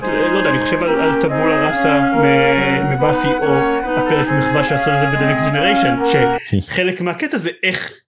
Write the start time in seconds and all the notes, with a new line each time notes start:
0.00 G#3 D#4 G#4 C5
0.84 A#3 C#4 G4 A#4
1.27 C4 D#4 G#4 D#5
1.70 C#4 F5
2.11 A#3 A#4
2.56 F#3 F#5
2.97 B3 D#4 B4
3.40 A#3 C#4 C#5
3.82 B3 D#4 B4
4.05 A4
4.25 C4 G#4 G#5
4.67 C#4 F5
5.11 G#3 C4 D#5
5.52 C#3 C#4 F5
5.96 A#3 A#4 F#5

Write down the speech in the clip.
לא יודע אני חושב על, על Tabula Rasa מבאפי או הפרק מחווה שעשו לזה ב-The Next Generation שחלק מהקטע זה איך